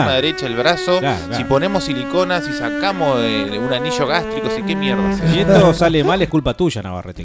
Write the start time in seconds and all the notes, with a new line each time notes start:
0.00 F#4
1.18 C#4
2.32 D4
2.91 C#4
3.48 B3
4.05 A3
4.60 G3
5.19 E3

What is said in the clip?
pierna derecha, el brazo, Claro, si ponemos silicona, si sacamos eh, un anillo gástrico, si qué mierda hacemos. Si esto sale mal es culpa tuya, Navarrete.